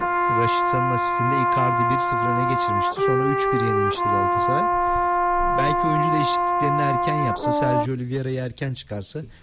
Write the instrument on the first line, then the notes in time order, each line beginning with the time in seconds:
trombone
0.00 F4
2.96 G4
3.95 F4
7.41 D4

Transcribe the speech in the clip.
Raşit San'ın asistinde Icardi 1-0 öne geçirmişti. Sonra 3-1 yenilmişti Galatasaray. Belki oyuncu değişikliklerini erken yapsa, Sergio Oliveira'yı erken çıkarsa